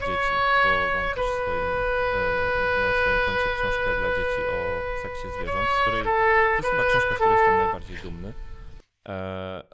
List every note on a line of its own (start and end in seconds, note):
0.00 1.15 C#5
1.16 5.46 B4
5.46 6.03 C#5
6.04 6.62 A4
6.62 7.19 B4
7.19 7.77 A4